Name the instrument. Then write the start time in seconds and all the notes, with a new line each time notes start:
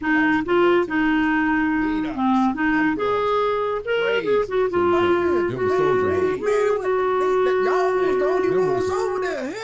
clarinet
0.01 D#4
0.45 F4
0.86 D#4
2.14 C4
2.54 D#4
2.96 G#4
3.84 A#4
4.23 G#4
4.48 F#4
4.69 F4
5.54 F#4
6.38 G#4
6.81 F#4